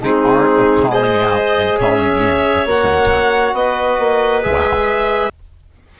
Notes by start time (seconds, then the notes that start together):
0.00 G#3 C4 D#4 G#4
0.90 G#4 C5 D#5
1.78 C#4 C#5 E5
2.65 A#3 F#4 F#5
3.52 B3 B4 D#5
3.99 A#3
4.42 G#3 G#4 E5